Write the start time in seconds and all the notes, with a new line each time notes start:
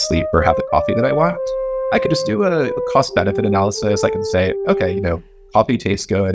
0.00 D#5
0.33 C5
0.68 D5
1.35 C5
2.39 B4
3.08 G4
3.74 A4
4.42 G4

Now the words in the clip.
sleep or have the coffee that I want, I could just do a cost benefit analysis. I can say, okay, you know, coffee tastes good,